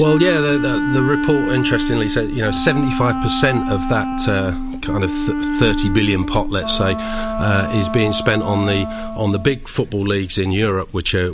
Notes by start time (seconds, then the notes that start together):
0.00 D4
2.41 C4
4.81 D4
6.58 A3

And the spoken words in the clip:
Well, yeah. The, the, the report interestingly said you know 75% of that uh, kind of th- 30 billion pot, let's say, uh, is being spent on the on the big football leagues in Europe, which uh,